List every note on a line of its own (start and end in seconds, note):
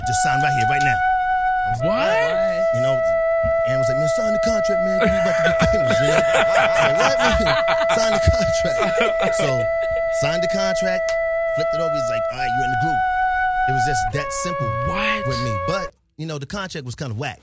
0.00 1.76 F#5
1.78 12.34 E5
12.34 14.11 F#5
14.13 15.89 C#5